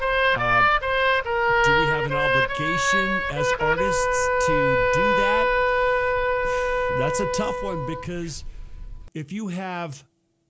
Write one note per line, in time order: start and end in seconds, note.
0.00 0.38 C5
0.38 0.80 D5
0.81 1.23 C5
1.25 2.08 A#4
2.09 2.48 C5
2.48 3.32 C#5
3.35 3.56 B4
3.59 3.76 A#4
3.76 8.06 B4